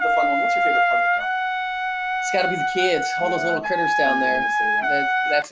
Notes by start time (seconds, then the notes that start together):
0.00 F5
1.19 F#5
3.63 G#5
4.82 F#5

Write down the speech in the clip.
the fun one. What's your favorite part of the job? it's got to be the kids all those little critters down I'm there Say that. that that's